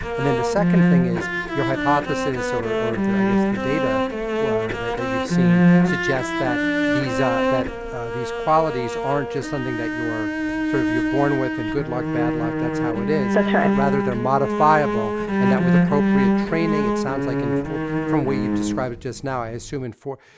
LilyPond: \new Staff \with { instrumentName = "cello" } { \time 4/4 \tempo 4 = 102 ais4 f4 f'8 e'8 d'8 c'8 | b8 a8 g4 c'4 a4 | ais8 c'8 f4 f'8 e'8 d'4 | c'4 ais2. |
dis'1 | dis2 g2 | gis2 g8 f8 g4 | gis4 cis4 dis4 gis,4 | }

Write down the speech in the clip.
And then the second thing is your hypothesis or, or the, I guess the data uh, that, that you've seen suggests that these uh, that uh, these qualities aren't just something that you're sort of you're born with and good luck, bad luck, that's how it is. That's right. But rather they're modifiable, and that with appropriate training, it sounds like in for, from the way you've described it just now, I assume in for